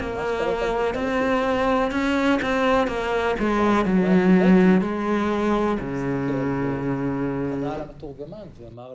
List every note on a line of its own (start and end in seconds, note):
0.00 0.94 A#3
0.94 1.91 C4
1.91 2.39 C#4
2.42 2.87 C4
2.87 3.35 A#3
3.39 3.85 G#3
3.85 4.81 F#3
4.81 5.78 G#3
5.79 7.73 C#3